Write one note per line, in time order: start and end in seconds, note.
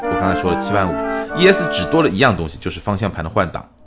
0.00 0.21 A#3
0.00 0.43 D4
0.00 0.23 D5
0.00 0.44 F5
0.22 0.42 A3
0.22 0.44 C5
0.42 0.84 G3
0.42 0.65 E4
0.42 0.82 A#4
0.42 0.64 G5
0.64 0.86 D4
0.64 0.85 F5
0.82 1.26 A3
0.82 1.28 C#4
0.82 1.02 A4
0.82 1.28 E5
1.02 1.24 G4
1.27 2.13 D3
1.27 2.13 A3
1.27 2.11 F#4
1.27 2.13 D5